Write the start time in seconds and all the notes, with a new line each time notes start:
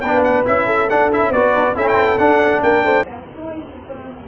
0.00 B3 D4 B4 G5
0.23 F#5
0.45 C#4 E4 E5
0.66 A4
0.89 D4 F#5
1.12 E4 E5
1.21 C#4
1.30 B3 F#4 B4 D5
1.74 C#4 E4 A4 E5
1.87 G5
2.18 D4 F#5
2.62 A#3 A#4 G5
2.83 A3 C5